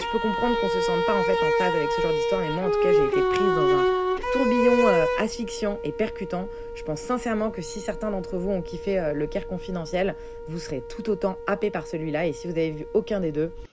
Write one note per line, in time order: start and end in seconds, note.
0.00 2.60 A#4
2.60 3.12 G#4
3.12 4.17 F#4
4.22 5.22 B4
5.22 13.64 A#4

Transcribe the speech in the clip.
Je peux comprendre qu'on se sente pas en fait en phase avec ce genre d'histoire, mais moi en tout cas j'ai été prise dans un tourbillon euh, asphyxiant et percutant. Je pense sincèrement que si certains d'entre vous ont kiffé euh, le Caire confidentiel, vous serez tout autant happé par celui-là. Et si vous avez vu aucun des deux,